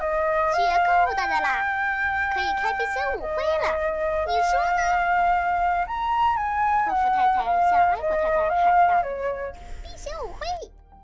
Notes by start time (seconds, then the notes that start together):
0.00 D#5
0.53 F5
1.05 G5
3.20 D#5
4.26 F5
5.87 A#5
6.36 G#5
6.89 F#5
7.44 F5
7.98 D#5
8.49 F5
9.02 C#5